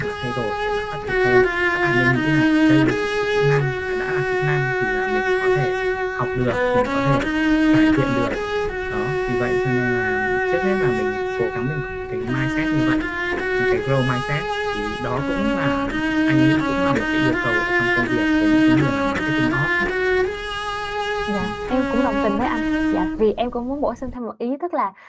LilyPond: \new Staff \with { instrumentName = "cello" } { \time 4/4 \tempo 4 = 83 gis'4. fis'8 f'4 dis'4 | gis'4 fis'2.~ | fis'4 b8 cis'8 dis'4 cis'8 gis'8 | fis'1~ |
fis'4 dis'4 f'8 fis'8 gis'4~ | gis'4 cis'4 dis'4 cis'8 dis'8 | f'4 dis'4 cis'8 dis'8 f'8 fis'8 | gis'2 cis'4 dis'4 | }